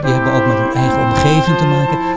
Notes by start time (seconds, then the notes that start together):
0.00 C3 E4 G4 C5
0.74 C4 C5 G5
1.45 F3 F4 A5
1.84 E4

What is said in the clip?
Die hebben ook met een eigen omgeving te maken.